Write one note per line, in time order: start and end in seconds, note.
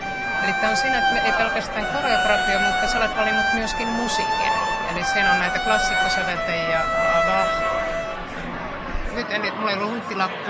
0.00 1.79 G5
1.79 3.14 F#5
3.14 3.60 G5
3.62 4.98 A5
5.00 5.42 G5
5.42 6.33 F#5
6.35 8.17 E5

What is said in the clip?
Eli tämä on siinä, että ei pelkästään koreografia, mutta sä olet valinnut myöskin musiikin. Eli siinä on näitä klassikkosäveltäjiä, Bach. Nyt en mulla ei ollut.